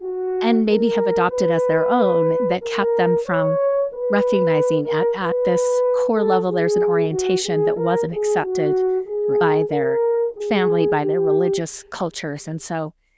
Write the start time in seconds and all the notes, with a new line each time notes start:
0.00 F#4
0.68 A#4
1.30 B4
2.61 A#4
3.25 C#5
3.91 B4
4.85 A#4
5.21 B4
6.13 A4
6.47 G#4
7.10 F#4
7.44 G#4
7.76 A#4
8.12 G#4
8.41 F#4
9.06 G#4
9.69 A#4
10.36 G#4
11.00 G4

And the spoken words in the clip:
and maybe have adopted as their own that kept them from recognizing at, at this core level there's an orientation that wasn't accepted right. by their family, by their religious cultures. And so,